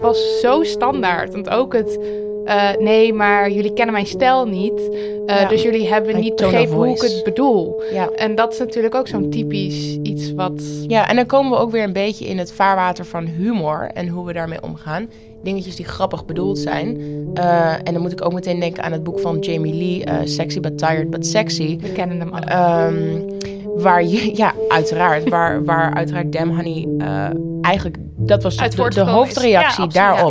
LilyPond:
\new Staff \with { instrumentName = "tuba" } { \time 4/4 \tempo 4 = 66 a8 gis8 fis4 gis4 a8 gis8~ | gis8 fis8 gis4 a2~ | a2 d2 | a1~ |
a2 d4 fis4~ | fis4 g4 d4 e4 | fis4 g4 gis4 a4 | d4 e8 d8 e8 d,8 a,4 | }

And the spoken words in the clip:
was zo standaard. Want ook het, eh, nee, maar jullie kennen mijn stijl niet. Eh, Ja. Dus jullie hebben niet begrepen hoe ik het bedoel. ja. En dat is natuurlijk ook zo'n typisch iets wat Ja, en dan komen we ook weer een beetje in het vaarwater van humor en hoe we daarmee omgaan. Dingetjes die grappig bedoeld zijn. Eh, en dan moet ik ook meteen denken aan het boek van Jamie Lee, eh, Sexy But Tired But Sexy. We kennen hem allemaal. Ehm, waar je, ja, uiteraard, waar, waar uiteraard Damn Honey eh, eigenlijk, dat was de, de hoofdreactie Ja, daarop.